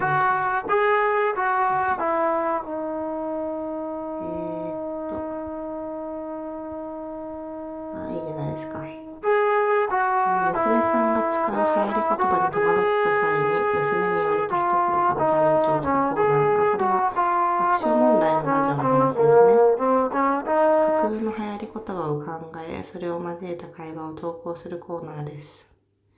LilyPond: \new Staff \with { instrumentName = "trombone" } { \time 4/4 \tempo 4 = 91 fis'4 gis'4 fis'4 e'4 | dis'1~ | dis'1~ | dis'2 gis'4 fis'4 |
e'4. dis'8 e'8 fis'8 gis'4~ | gis'2 f'4 dis'4 | cis'8 gis'4 fis'8 f'4 dis'4 | cis'8 c'8 ais4 c'8 cis'8 dis'4 | }